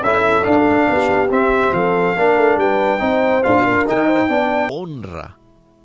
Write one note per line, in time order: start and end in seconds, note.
0.00 0.43 C#4
0.00 0.42 E4
0.00 0.89 A4
0.00 0.44 E5
0.42 1.27 D4
0.42 0.88 D4
0.42 1.29 F5
0.89 1.30 B3
0.89 1.75 G4
1.30 1.71 C4
1.30 2.16 C4
1.30 1.73 E5
1.71 2.14 F3
1.71 2.16 A4
1.71 2.58 F5
2.16 2.37 A#3
2.16 2.99 D4
2.16 2.59 A#4
2.37 2.57 A3
2.57 2.99 G3
2.57 3.02 B4
2.57 3.43 G5
2.99 3.43 C4
2.99 3.41 D#4
2.99 3.63 C5
3.43 3.87 D4
3.43 3.85 F4
3.43 3.85 F5
3.63 4.05 A#4
3.87 4.28 D#4
3.87 4.29 D#4
3.87 4.69 G5
4.05 4.26 C5
4.28 4.69 B3
4.28 4.69 D4
4.28 4.69 D5